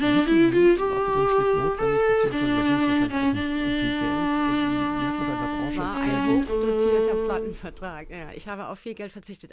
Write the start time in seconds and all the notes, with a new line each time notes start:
0.00 D4
0.26 E4
0.52 F4
0.77 G4
1.78 A4
2.31 D4
3.10 C#4
3.34 D4
5.92 C#4
6.48 A3